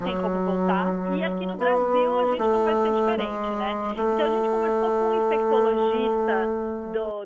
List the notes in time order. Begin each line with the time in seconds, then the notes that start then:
0.00 F#3
1.58 B3
2.38 A3
3.16 G#3
3.96 A3